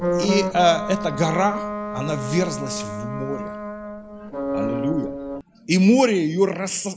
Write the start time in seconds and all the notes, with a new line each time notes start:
0.00 F3
0.26 F#3
0.53 G#3
4.31 C#3